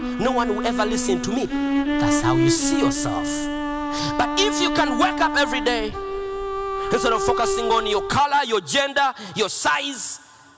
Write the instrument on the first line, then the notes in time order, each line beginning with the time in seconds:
viola
0.00 B3
1.49 C#4
1.86 D4
2.22 E4
2.58 C#4
2.94 D4
5.92 G4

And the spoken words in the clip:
No one will ever listen to me. That's how you see yourself. But if you can wake up every day, instead of focusing on your color, your gender, your size,